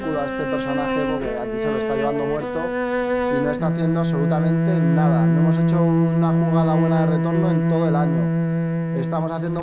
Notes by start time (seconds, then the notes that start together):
0.00 C4
1.23 A3
2.40 B3
3.59 E3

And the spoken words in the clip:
culo a este personaje porque aquí se lo está llevando muerto y no está haciendo absolutamente nada. No hemos hecho una jugada buena de retorno en todo el año. Estamos haciendo